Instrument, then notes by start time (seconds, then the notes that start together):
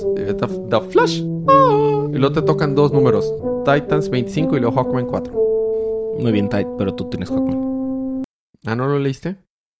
tuba
0.00 G3
0.47 F#3
0.95 E3
1.44 D3
2.39 G3
2.91 A3
3.42 B3
3.87 G3
4.37 C4
4.83 B3
5.32 A3
6.29 B3
7.28 C4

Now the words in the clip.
eh, The, The Flash. Ah, y luego te tocan dos números. Titans 25 y luego Hawkman 4. Muy bien, Tight, pero tú tienes Hawkman. Ah, ¿no lo leíste?